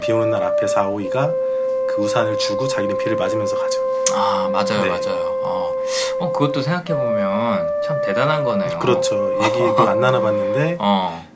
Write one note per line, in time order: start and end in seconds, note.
0.00 0.98 D5
1.01 6.87 C5
6.87 8.83 D5
8.85 10.82 C5